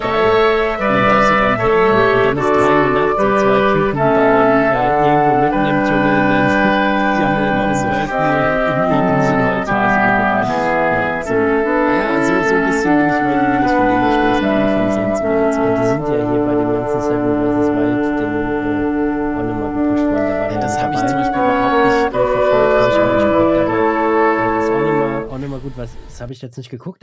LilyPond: <<
  \new Staff \with { instrumentName = "flute" } { \time 4/4 \tempo 4 = 76 e''2. d''4~ | d''4 e''4 fis''4 g''4~ | g''2~ g''16 dis''4.~ dis''16~ | dis''16 e''2.~ e''8.~ |
e''16 fis''2 e''4.~ e''16~ | e''16 fis''2.~ fis''8.~ | fis''4. e''8 fis''2 | d''2 cis''2 | }
  \new Staff \with { instrumentName = "oboe" } { \time 4/4 cis''4 d''4 cis''4 a'4 | b'4 a'2 b'4~ | b'2~ b'16 g'4 a'8.~ | a'16 g'4 gis'4 a'4.~ a'16~ |
a'4~ a'16 b'2 a'8.~ | a'1~ | a'2. cis''4 | b'2 a'2 | }
  \new Staff \with { instrumentName = "clarinet" } { \time 4/4 a'4 b'4 a'8 g'8 fis'4 | g'4 cis'4 d'2~ | d'2~ d'16 c'4.~ c'16~ | c'16 b2 cis'8 d'8 e'8 cis'16~ |
cis'16 d'2. cis'8.~ | cis'16 d'2.~ d'8.~ | d'2. cis'4 | fis'4 e'2. | }
  \new Staff \with { instrumentName = "bassoon" } { \time 4/4 a4 g4 a4 d4 | g4 a4 d4 g4~ | g2~ g16 c'4 fis8.~ | fis16 g4 e4 a8 b8 cis'8 a16~ |
a16 d'8 cis'8 b8 a8 g4 a8.~ | a16 d2.~ d8.~ | d4 d'4. cis'8 b8 ais8 | b8 a8 gis8 e8 a2 | }
>>